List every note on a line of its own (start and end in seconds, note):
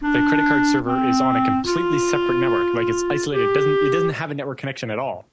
0.01 0.83 D4
0.84 1.64 C4
1.64 3.28 F4
3.31 4.13 G4